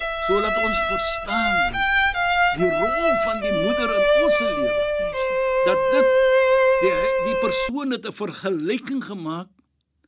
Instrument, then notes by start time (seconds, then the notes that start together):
violin
0.00 E5
1.28 F5
1.73 G5
2.14 F5
2.58 E5
3.41 D5
5.12 C5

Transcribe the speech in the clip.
So laat ons verstaan dan die rol van die moeder in ons se lewe. Ja, Sheikh. Dat dit die die persoon het 'n vergelyking gemaak